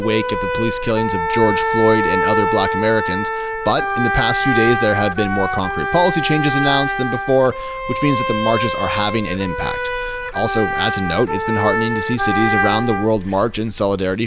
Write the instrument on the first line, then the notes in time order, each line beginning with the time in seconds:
oboe
0.00 B4
0.94 A4
3.75 G4
5.15 F#4
5.61 G4
7.50 C5
9.37 B4
10.33 G4
11.27 A4
12.17 G4